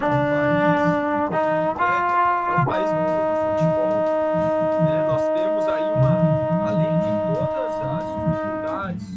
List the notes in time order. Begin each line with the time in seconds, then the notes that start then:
0.00 D4
1.31 D#4
1.78 F4
2.68 D#4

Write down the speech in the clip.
num país que é, é o país do, do futebol. Né? Nós temos aí uma, além de todas as dificuldades